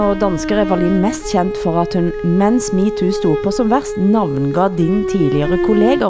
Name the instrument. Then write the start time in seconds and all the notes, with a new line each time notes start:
viola
0.00 D#4
1.20 G#4
4.81 F#4
5.42 F4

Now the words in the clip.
og danskere er Wallin mest kendt for at hun, mens MeToo stod på som værst, navngav din tidligere kollega